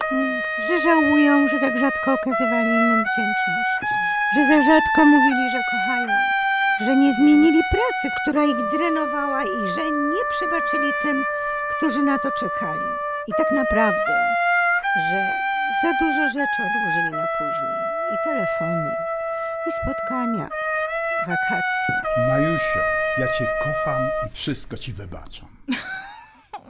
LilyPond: \new Staff \with { instrumentName = "trumpet" } { \time 4/4 \tempo 4 = 79 dis''2. e''4 | fis''4 gis''4 a''4 fis''4 | g''4 fis''2 d''4~ | d''1~ |
d''4. dis''4 f''4 g''8~ | g''4. gis''4 e''4.~ | e''2. dis''8 e''8 | fis''4 dis''2. | }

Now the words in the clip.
Mm, Że żałują, że tak rzadko okazywali innym wdzięczność. Że za rzadko mówili, że kochają. Że nie zmienili pracy, która ich drenowała i że nie przebaczyli tym, którzy na to czekali. I tak naprawdę, że za dużo rzeczy odłożyli na później. I telefony, i spotkania, wakacje. Majusia, ja cię kocham i wszystko ci wybaczam.